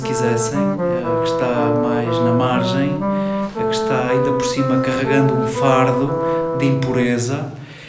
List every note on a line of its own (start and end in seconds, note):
0.01 0.52 A3
0.53 0.77 G3
0.77 1.02 F3
1.02 1.52 E3
1.52 2.03 D3
2.03 2.52 E3
2.52 2.99 F#3
2.99 3.49 G3
3.54 4.05 A3
4.06 4.55 B3
4.55 5.03 C4
5.03 5.53 A3
5.53 6.03 B3
6.05 7.06 E3